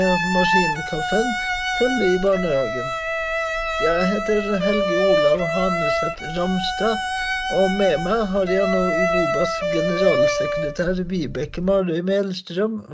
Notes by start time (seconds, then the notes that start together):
0.00 A5
0.75 F#5
2.32 E5
4.60 D5
5.38 E5
6.18 F#5
8.45 E5
9.61 D5